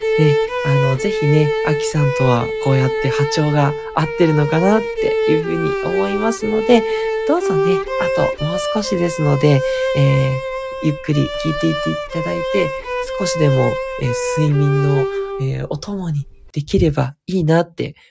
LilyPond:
\new Staff \with { instrumentName = "violin" } { \time 4/4 \tempo 4 = 124 a'4 b'4 a'2 | b'4 a'2.~ | a'16 ais'2 a'4 g'8.~ | g'4~ g'16 a'2 g'8.~ |
g'16 c''4 d''4 c''4.~ c''16~ | c''2. d''4~ | d''4 c''4. b'8 c''4~ | c''4 b'4 g'2 | }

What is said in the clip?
ね、あの、ぜひね、アキさんとはこうやって波長が合ってるのかなっていうふうに思いますので、どうぞね、あともう少しですので、えー、ゆっくり聞いていっていただいて、少しでも、えー、睡眠の、えー、お供にできればいいなって